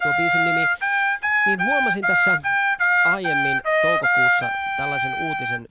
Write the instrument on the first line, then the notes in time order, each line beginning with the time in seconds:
trumpet
0.00 F5
0.80 G5
1.21 G#5
1.58 G5
2.02 F5
2.43 G5
2.78 F5
3.23 G5
3.64 D#5
4.02 F5
4.41 G5